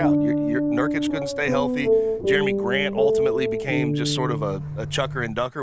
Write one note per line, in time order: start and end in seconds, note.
0.00 1.08 D4
1.08 1.45 C#4
1.46 1.83 B3
1.83 2.20 A3
2.22 2.95 G3
2.95 3.67 A3
3.67 4.41 D3